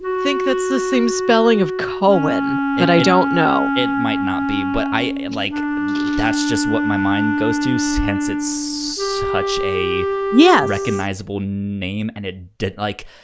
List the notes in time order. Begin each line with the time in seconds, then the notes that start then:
0.00 F#4
2.04 C#4
5.48 D4
8.96 G4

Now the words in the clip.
think that's the same spelling of Cohen, but It- I it- don't know. it might not be. But I like that's just what my mind goes to since it's such a Yes. recognizable name, and it did like